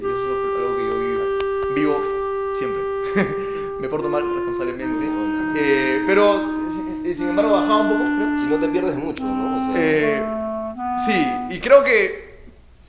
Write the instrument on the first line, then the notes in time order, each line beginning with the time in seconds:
clarinet
0.00 G4
3.97 F4
4.77 D#4
7.15 D4
9.15 C4
9.99 A3
10.74 B3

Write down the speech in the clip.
Y eso es algo que yo vivo. Vivo siempre. Me porto mal responsablemente. Buena, buena. Eh, pero, si- sin embargo, bajaba un poco, creo. Si no te pierdes mucho, ¿no? O sea, Eh, sí, y creo que,